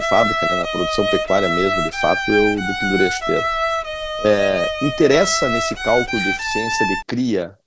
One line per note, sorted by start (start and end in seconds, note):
0.00 0.63 E5
0.63 1.27 D#5
1.27 1.91 E5
1.91 2.55 G5
2.57 3.21 F#5
3.21 3.84 E5
3.84 5.09 D#5
5.09 5.73 E5
5.76 6.07 F#5
6.07 6.38 G5
6.38 7.02 A5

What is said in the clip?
fábrica, né, na produção pecuária mesmo, de fato eu dependurei a chuteira. É, interessa nesse cálculo de eficiência de cria